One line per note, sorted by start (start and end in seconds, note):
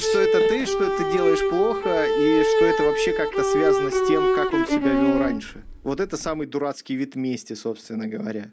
0.00 0.60 A4
0.65 1.82 G4
1.82 3.32 A4
3.33 3.92 G4
3.92 4.51 F#4
4.51 4.66 E4
4.68 4.80 D4
4.80 5.40 C#4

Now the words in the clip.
Что это ты, что ты делаешь плохо, и что это вообще как-то связано с тем, как он себя вел раньше. Вот это самый дурацкий вид мести, собственно говоря.